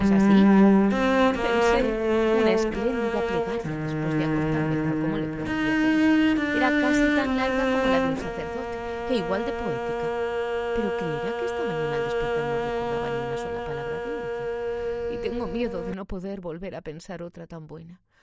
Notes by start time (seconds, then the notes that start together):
0.00 G3
0.91 C4
1.34 A#3
1.81 A3
2.74 A#3
3.64 D#3
5.45 D#4
6.36 D4
7.25 C4
8.20 A#3